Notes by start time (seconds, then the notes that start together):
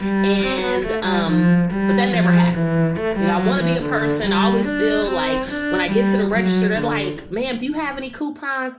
0.00 G3
0.43 C4
0.61 B3
0.83 A3
1.04 G3
1.27 F3
1.70 G3
2.11 F3
2.55 E3
2.96 A3
3.16 G3
3.35 F#3
3.59 E3
3.79 D3
4.23 G3
4.64 D4
5.06 C4
5.49 D4
5.88 G3
6.34 F#3
6.74 D3